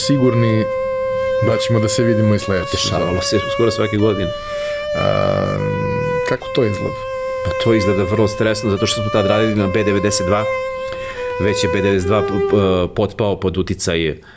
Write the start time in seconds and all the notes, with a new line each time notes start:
0.00 C5
2.38 C#5
3.99 D5
5.57 B4
6.40 C5
8.76 D5
9.57 C5
11.15 B4
12.00 G4